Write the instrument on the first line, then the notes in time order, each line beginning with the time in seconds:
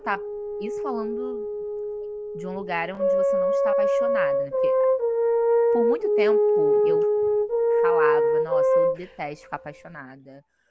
horn
0.00 G#4
2.96 C#5
4.51 C5
4.99 A#4
6.00 G#4
7.49 A#4
8.48 C5